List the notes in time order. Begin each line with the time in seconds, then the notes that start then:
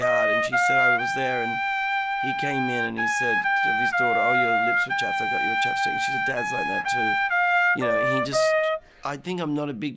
0.00 D#5
0.51 F5
0.98 G5
2.96 G#5
3.43 G5
3.91 F5
4.89 G5
6.35 G#5
6.84 G5
7.29 F5
7.80 D5
8.32 D#5